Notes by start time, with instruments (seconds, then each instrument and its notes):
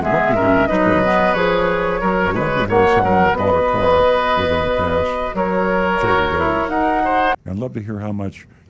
0.00 bassoon G#3, clarinet B3, oboe G#4, flute E5
0.34 clarinet C#4, oboe A#4
0.67 bassoon F#3, clarinet D#4, oboe B4, flute D#5
1.03 clarinet B3
1.33 bassoon F3, clarinet G#4, flute C#5
2.00 bassoon F#3, clarinet F#4, oboe A#4
2.33 bassoon G#3, oboe B4
2.68 bassoon A#3, oboe C#5, flute F#5
3.02 bassoon F#3, oboe A#4
3.32 bassoon B3, oboe B4, flute D#5
5.34 bassoon F#3, oboe A#4, flute C#5
6.01 bassoon F#4
6.38 bassoon E4
6.68 bassoon D#4, flute F#5
7.04 oboe C5